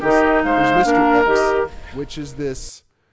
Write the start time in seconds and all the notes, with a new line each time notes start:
0.00 D#3 D#4 G4 D#5
0.43 G#3 C5 F5
0.82 A#3 D4 A#4
1.24 D#3 G4 D#5